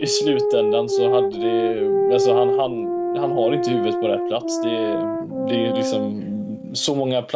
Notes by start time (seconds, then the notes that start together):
0.00 G#4
0.87 G4
1.32 F4
1.76 G4
2.65 F4
4.40 E4
5.28 C4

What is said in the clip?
i slutändan så hade det... Alltså han, han, han har inte huvudet på rätt plats. Det, det är liksom så många